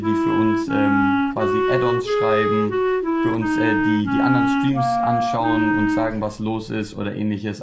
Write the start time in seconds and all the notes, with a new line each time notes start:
0.00 E4
0.65 C#4
1.36 F#4
2.04 G#4
2.68 F#4
3.02 E4
3.38 D#4
4.03 C#4
4.73 A#3
5.40 D#4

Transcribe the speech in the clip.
die für uns ähm, quasi Add-ons schreiben, für uns äh, die die anderen Streams anschauen und sagen, was los ist oder ähnliches.